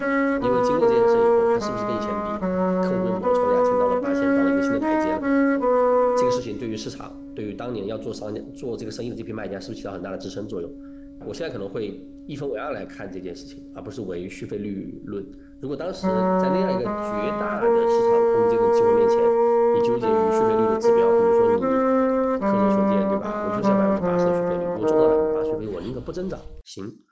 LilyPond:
\new Staff \with { instrumentName = "bassoon" } { \time 4/4 \tempo 4 = 75 cis'8 b8 ais4 gis4 fis4 | b4 cis'4 dis'8 cis'8 b4 | cis'1~ | cis'1~ |
cis'1 | fis4 gis4 ais2~ | ais4 a4 ais4 c'4 | g4 gis8 g8 f4 dis4 | }